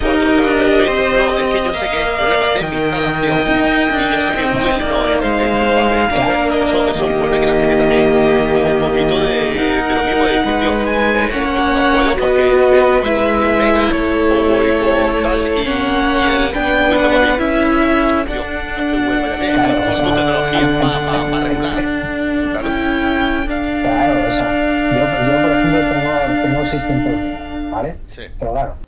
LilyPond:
<<
  \new Staff \with { instrumentName = "violin" } { \time 4/4 \tempo 4 = 69 dis''2 f''4 g''4~ | g''2 f''4. dis''8~ | dis''2. fis''4~ | fis''8 gis''8 fis''4 dis''4 e''4 |
cis''2 fis''4 g''8 fis''8 | e''4 fis''2.~ | fis''2 g''4 f''4~ | f''1 | }
  \new Staff \with { instrumentName = "violin" } { \time 4/4 ais'4 c''8 dis''4 d''8 dis''4~ | dis''4. d''8 c''4 ais'4 | g'2. ais'4 | b'4 cis''4 b'2 |
a'2 cis''4 b'4~ | b'8 a'2.~ a'8~ | a'1~ | a'1 | }
  \new Staff \with { instrumentName = "viola" } { \time 4/4 g'2 ais'2~ | ais'4 dis'2 d'4 | ais2. dis'4~ | dis'4 cis'4 fis'4 e'4~ |
e'2 cis'4 d'4 | e'4 d'2.~ | d'2 e'4 d'4~ | d'1 | }
  \new Staff \with { instrumentName = "cello" } { \time 4/4 dis'8 d'8 c'4 ais4 dis4 | dis'8 d'8 c'8 ais8 gis4 ais4 | dis2. dis'4 | gis4 ais4 b4 gis4 |
a2 ais4 b4 | cis'4 d'2 d4~ | d4 d'4 cis'4 d'4~ | d'1 | }
>>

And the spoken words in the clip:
4K perfecto. No, es que yo sé que es problema de mi instalación y yo sé que Google no es el culpable. Entonces, eso, eso es bueno y que la gente también haga un poquito de, lo mismo, de decir, eh, tío, no puedo porque voy con 100 megas o voy con tal y, el, y Google no va bien. Mm, tío, no es que Google vaya bien, a lo mejor tu tecnología va, va, a regular. Claro. Claro, o sea yo, por ejemplo, tengo, tengo 600 megas, ¿vale? Sí. Pero claro,